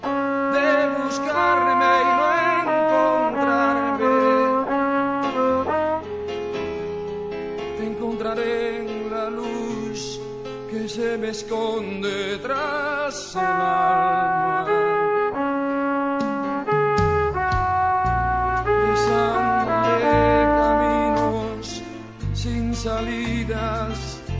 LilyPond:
\new Staff \with { instrumentName = "trombone" } { \time 4/4 \tempo 4 = 90 cis'2 f'2 | dis'4 cis'4 c'4 cis'4 | c'8 dis'8 gis'2.~ | gis'1~ |
gis'1 | fis'2 gis'4 cis'4~ | cis'4 gis'4 fis'2 | gis'4 fis'8 e'8 d'2 | }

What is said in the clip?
de buscarme y no encontrarme. Te encontraré en la luz que se me esconde tras el alma. Desandaré caminos sin salidas